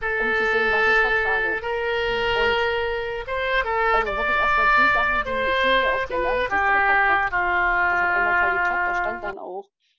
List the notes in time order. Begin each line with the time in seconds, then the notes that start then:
0.01 A4
1.62 A#4
3.27 C5
3.64 A4
4.05 D5
5.25 C5
6.10 B4
6.49 G4
7.30 F4